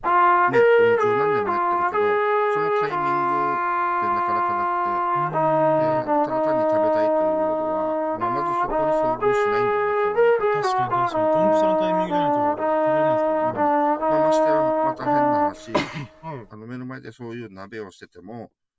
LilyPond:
\new Staff \with { instrumentName = "trombone" } { \time 4/4 \tempo 4 = 124 f'4 ais'4 gis'4 f'4 | gis'2 f'2~ | f'2. dis'4~ | dis'8 d'8 dis'2.~ |
dis'4 f'4 dis'4 gis'4~ | gis'4 ais'8 gis'8 fis'8 f'8 dis'4~ | dis'4 d'4 dis'2 | d'4 dis'2 d'4 | }